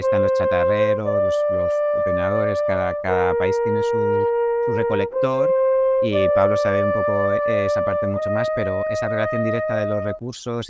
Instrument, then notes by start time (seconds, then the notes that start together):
horn
0.00 C5
1.04 D5
3.07 A#4
5.12 C5
6.12 D5
8.14 D#5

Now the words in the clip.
están los chatarreros, los, los cada, cada país tiene su, su recolector y Pablo sabe un poco esa parte mucho más, pero esa relación directa de los recursos